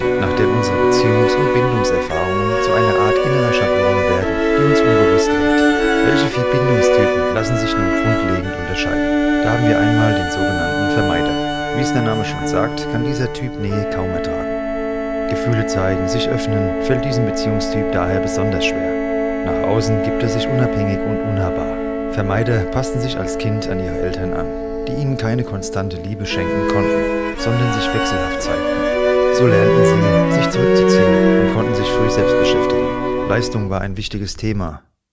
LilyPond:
<<
  \new Staff \with { instrumentName = "violin" } { \time 4/4 \tempo 4 = 57 b'2 cis''4 d''4 | e''4 fis''4 d''4 e''4 | fis''1~ | fis''4 e''2.~ |
e''1~ | e''1~ | e''2 fis''4 d''4 | cis''8 d''16 e''16 cis''4 b'2 | }
  \new Staff \with { instrumentName = "violin" } { \time 4/4 fis'2 cis''4. b'8 | a'2 b'4 a'4~ | a'1~ | a'1~ |
a'1~ | a'1~ | a'4 b'4 cis''4. b'8~ | b'4 ais'4 fis'2 | }
  \new Staff \with { instrumentName = "viola" } { \time 4/4 d'2 fis'2 | e'4 d'8 e'8 fis'4 e'4 | d'1~ | d'4 cis'2.~ |
cis'1~ | cis'1~ | cis'4 e'4 cis'4 d'8 fis'8 | g'8 cis'8 fis'8 e'8 d'2 | }
  \new Staff \with { instrumentName = "cello" } { \time 4/4 b,4 b4 ais4 b4 | cis'4 d'8 cis'8 b4 cis'4 | d'2 d2~ | d4 a2.~ |
a1~ | a1~ | a4 gis4 ais4 b4 | e4 fis4 b,2 | }
>>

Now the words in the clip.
nach der unsere Beziehungs- und Bindungserfahrungen zu einer Art innerer Schablone werden, die uns unbewusst lenkt. Welche vier Bindungstypen lassen sich nun grundlegend unterscheiden? Da haben wir einmal den sogenannten Vermeider. Wie es der Name schon sagt, kann dieser Typ Nähe kaum ertragen. Gefühle zeigen, sich öffnen, fällt diesem Beziehungstyp daher besonders schwer. Nach außen gibt er sich unabhängig und unnahbar. Vermeider passten sich als Kind an ihre Eltern an, die ihnen keine konstante Liebe schenken konnten, sondern sich wechselhaft zeigten. So lernten sie, sich zurückzuziehen und konnten sich früh selbst beschäftigen. Leistung war ein wichtiges Thema,